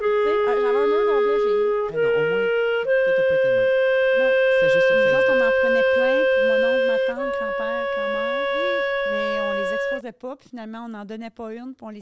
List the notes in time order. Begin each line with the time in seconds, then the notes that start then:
0.00 G#4
1.92 A#4
2.85 C5
7.16 C#5